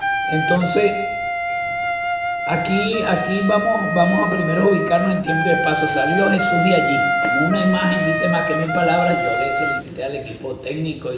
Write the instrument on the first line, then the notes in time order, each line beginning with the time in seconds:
trumpet
0.00 G5
0.60 F5
2.92 D#5
5.25 G5
6.38 F5
7.49 D#5
8.66 F5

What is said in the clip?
Entonces, Aquí, aquí vamos, vamos a primero ubicarnos en tiempo y espacio. Salió Jesús de allí. Como una imagen dice más que mil palabras, yo le solicité al equipo técnico y